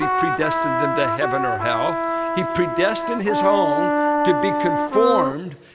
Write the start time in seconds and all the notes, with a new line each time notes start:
0.00 F#4
0.41 E4
1.21 F#4
1.59 E4
3.28 D4
4.90 C4